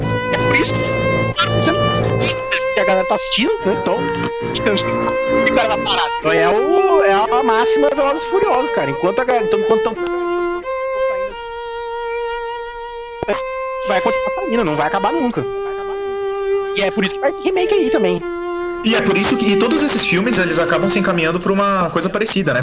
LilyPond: \new Staff \with { instrumentName = "violin" } { \time 4/4 \tempo 4 = 89 b'4 c''4 d''4 c''4~ | c''4 ais'4.~ ais'16 c''4~ c''16~ | c''8. ais'8 gis'8 g'4 a'4 ais'16~ | ais'4.~ ais'16 a'4 f'4 c''16~ |
c''8. ais'2. c''16~ | c''4.~ c''16 ais'4 g'4~ g'16~ | g'2 a'4 f'4 | g'2 f'2 | }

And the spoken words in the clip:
é por isso que a galera tá assistindo, né? Então, o cara vai parar. Então, É, o, é a máxima Velozes e Furiosos, cara. Enquanto a galera. Então, enquanto, então, enquanto tá indo vai continuar saindo, não vai acabar nunca. E é por isso que vai esse remake aí também. E é por isso que e todos esses filmes eles acabam se encaminhando para uma coisa parecida, né?